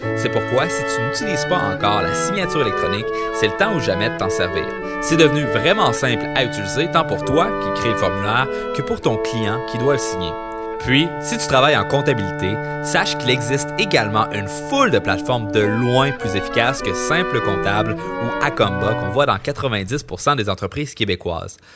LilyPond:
<<
  \new Staff \with { instrumentName = "oboe" } { \time 4/4 \tempo 4 = 100 e''2 fis''4 e''4 | d''4 cis''4 b'4 cis''4 | d''4 e''4 fis''2 | d''2 e''4 cis''4~ |
cis''2 fis''2~ | fis''1~ | fis''2 g''4 fis''8 e''8 | d''2 cis''4 b'4 | }
  \new Staff \with { instrumentName = "oboe" } { \time 4/4 a'2. gis'4 | a'8 b'8 cis''8 a'4 gis'8 a'4~ | a'1 | b'2. a'4~ |
a'1~ | a'1~ | a'2 b'4 cis''4 | b'2 ais'4 fis'4 | }
  \new Staff \with { instrumentName = "horn" } { \time 4/4 cis'2 d'8 cis'8 b4 | fis'4 e'2. | d'4. cis'8 d'2~ | d'2 b4 e'4~ |
e'2 d'2~ | d'1~ | d'2. cis'4 | fis'4 g'8 e'8 cis'8 d'16 e'16 d'4 | }
  \new Staff \with { instrumentName = "tuba" } { \time 4/4 a,4 a4 d4 e4 | fis8 gis8 a4 e4 a8 g8 | fis8 d8 a4 d2 | g2 gis4 a4~ |
a2 d2~ | d1~ | d4 d'4 b4 ais4 | b4 e4 fis4 b,4 | }
>>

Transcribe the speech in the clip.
C'est pourquoi, si tu n'utilises pas encore la signature électronique, c'est le temps ou jamais de t'en servir. C'est devenu vraiment simple à utiliser, tant pour toi qui crée le formulaire que pour ton client qui doit le signer. Puis, si tu travailles en comptabilité, sache qu'il existe également une foule de plateformes de loin plus efficaces que Simple Comptable ou Acomba qu'on voit dans 90% des entreprises québécoises.